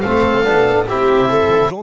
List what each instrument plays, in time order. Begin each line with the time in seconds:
0.00 double bass A3, trombone C4, viola A4, oboe F5
0.44 double bass B3, trombone D4
0.87 double bass C4, trombone E4, viola G4, oboe E5
1.28 viola A4